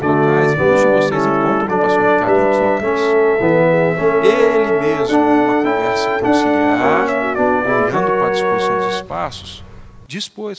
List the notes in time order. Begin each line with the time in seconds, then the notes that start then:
0.00 D3 A3 F#4 D5
0.57 G3 B3 D4
1.11 C#4 E4 A4
1.67 F#3 D4 A4 D5
2.23 G3 B4 E5
2.80 A3 C#4 A4
3.40 E3 B3
3.69 G#4
3.95 A3 C#4 A4
5.08 D4 F#5
5.64 C#4 E4 G5
6.22 D4 F#5
6.80 A#3 C#4 F#4
7.06 C#5 E5
7.21 F#4
7.34 B3 D4 D5
7.65 E4 G#4
7.91 F#3 F#4 A#4 C#5